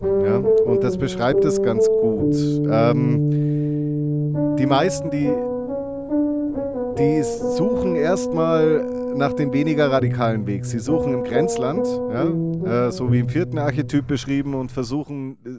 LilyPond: \new Staff \with { instrumentName = "tuba" } { \time 4/4 \tempo 4 = 138 g4 a8 g8 fis4 g4 | a4 d2.~ | d2 d'4 cis'4 | b4 cis'4 d'4 cis'8 b8 |
ais4 b2.~ | b2. b,4~ | b,4 b4 ais4 b4 | e4 fis4 b,2 | }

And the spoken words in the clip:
Ja? Und das beschreibt es ganz gut. Ähm, die meisten, die die suchen erstmal nach dem weniger radikalen Weg. Sie suchen im Grenzland, ja, äh, so wie im vierten Archetyp beschrieben, und versuchen